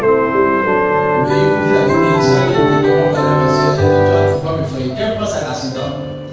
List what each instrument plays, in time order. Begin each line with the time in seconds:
0.00 tuba A3, trombone C4, horn E4, trumpet C5
0.33 tuba G3
0.64 tuba F#3, trombone D4, horn A4
1.26 tuba G3, horn G4, trumpet B4
1.88 tuba E3, trombone E4, trumpet C5
2.18 tuba C3, trumpet B4
2.51 tuba D3, trombone A3, trumpet A4
2.83 trombone B3, trumpet G4
3.14 trombone C4, horn F#4, trumpet A4
3.77 tuba G2, trombone B3, horn D4, trumpet G4